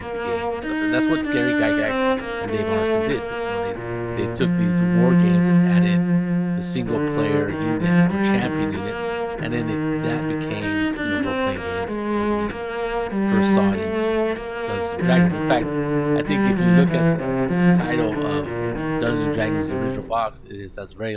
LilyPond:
\new Staff \with { instrumentName = "cello" } { \time 4/4 \tempo 4 = 96 ais4 dis'4 d'4 c'8 ais8 | a4 ais4 ais,4 f4~ | f2. d4 | dis8 f8 g8 dis8 ais4 dis4~ |
dis4 dis'8 d'8 c'8 ais8 gis4 | ais4 g4 a4 ais4 | f8 dis8 d4 g8 f8 e8 c8 | f8 dis8 d8 ais,8 dis8 d8 dis8 c8 | }